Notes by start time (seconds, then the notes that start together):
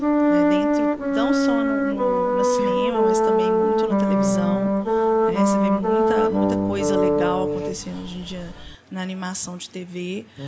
0.00 D4
0.99 C#4
1.96 B3
2.92 A3
3.88 G3
4.84 A3
5.33 G3
5.82 A3
6.29 G2
6.76 D3